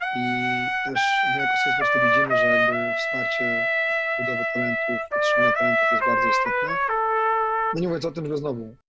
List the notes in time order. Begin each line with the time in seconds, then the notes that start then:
0.00 F#5
0.95 G5
1.39 F#5
1.80 D5
2.29 D#5
2.71 E5
5.11 D5
5.55 E5
6.01 C5
6.45 B4
6.67 C#5
6.88 A4